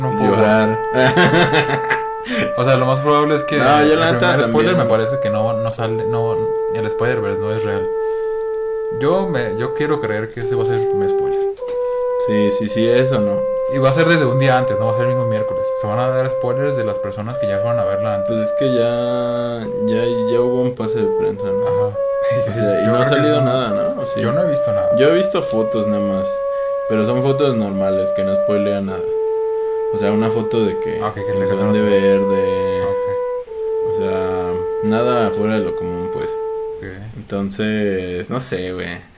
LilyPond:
\new Staff \with { instrumentName = "horn" } { \time 4/4 \tempo 4 = 52 a'2 d''2 | cis''4 a'2.~ | a'4 g'4 b'4 c''4~ | c''2. d''4~ |
d''4 b'4 a'8 b'8 cis''8 e''8~ | e''8 d''16 cis''16 d''4 cis''2 | d''4 a'2 b'4~ | b'4 a'2. | }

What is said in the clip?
No puedo. Llorar. O sea, lo más probable es que No, el primer spoiler también. me parece que no, no sale, no, el Spider-Verse no es real. Yo me, yo quiero creer que ese va a ser el primer spoiler. sí, sí, sí, eso no. Y va a ser desde un día antes, no va a ser el mismo miércoles. Se van a dar spoilers de las personas que ya fueron a verla antes. Pues es que ya, ya, ya hubo un pase de prensa, ¿no? Ajá. O sea, y no ha salido nada, ¿no? ¿O sí? Yo no he visto nada. Yo he visto fotos nada más, pero son fotos normales que no spoilean nada. O sea, una foto de que Ah, ok, que le los cazaron van de a- verde, Ah, Ok, o sea, nada fuera de lo común, pues. ok. Entonces, no sé, güey.